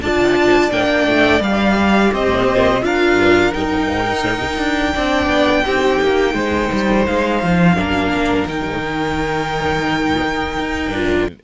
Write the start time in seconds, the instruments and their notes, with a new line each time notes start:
0.00 cello D4, viola F4, violin D5 A5
0.70 cello A#3, viola D4, violin G5
1.07 cello A3
1.40 cello G3, viola G4, violin F5
2.12 cello C4, violin C5 D#5
2.81 cello D4, viola F4, violin A#4 F5
3.52 viola D#4, cello D#4, violin G5
4.58 cello D4
4.93 cello C4, viola D4, violin D5
5.26 cello B3
5.64 cello C4, viola D#4, violin G4
6.00 cello A#3
6.33 cello G#3, violin C5
6.72 cello G3
7.06 cello G#3, violin F5
7.42 cello F3
7.76 cello A#3, viola D4, violin A#4
8.46 cello D#3, viola D#4, violin G5
10.59 cello D#4
10.91 cello D4, viola F4